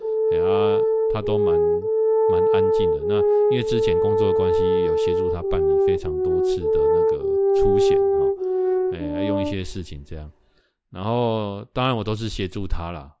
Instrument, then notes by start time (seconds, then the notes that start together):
horn
0.00 A4
1.20 G#4
1.80 A4
2.99 G#4
3.59 A4
5.39 G4
6.01 F#4
6.60 A4
7.18 G4
8.36 F#4
8.99 D4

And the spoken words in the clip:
哎呀，她都蛮蛮安静的。那因为之前工作的关系，有协助她办理非常多次的那个出险哈。诶，用一些事情这样。然后当然我都是协助她啦。